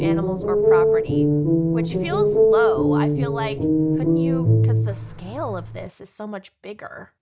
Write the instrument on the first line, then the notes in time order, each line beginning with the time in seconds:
tuba
0.00 E3
0.20 F#3
0.42 G#3
0.62 A3
1.08 D3
1.44 E3
1.92 F#3
2.10 G#3
2.34 A3
2.76 D3
3.15 C#3
3.59 D#3
4.03 E3
4.44 A2